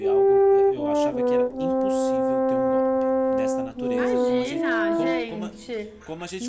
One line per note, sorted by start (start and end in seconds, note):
0.00 0.75 G4
0.76 1.12 D4
1.12 1.49 B3
1.50 3.75 C4
3.75 4.50 B3
4.50 5.25 E4